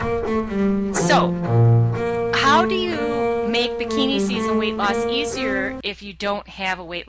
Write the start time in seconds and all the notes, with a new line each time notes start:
0.00 A#3
0.26 A3
0.48 G3
0.99 F3
1.46 A#2
1.96 A#3
2.44 A3
2.93 A#3
3.88 A3
4.10 G3
4.35 A3
4.84 A#3
5.33 C4